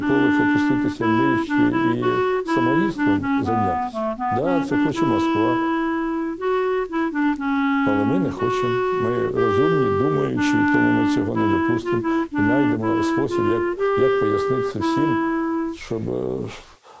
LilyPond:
\new Staff \with { instrumentName = "clarinet" } { \time 4/4 \tempo 4 = 122 d'2 e'4 d'8 e'8 | fis'4 e'4 d'8 cis'8 b4 | a8 b8 cis'8 d'8 e'2~ | e'4 fis'4 e'8 d'8 cis'4~ |
cis'4 fis'2 g'4~ | g'4 d'2 e'4 | f'8 e'8 d'4 e'4 f'4 | g'2 e'2 | }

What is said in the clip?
поверхи опуститися нижче і самоїдством зайнятися. Так, да, це хоче Москва. Але ми не хочемо. Ми розумні, думаючі, тому ми цього не допустимо. І знайдемо спосіб, як, як пояснити це всім, щоб е,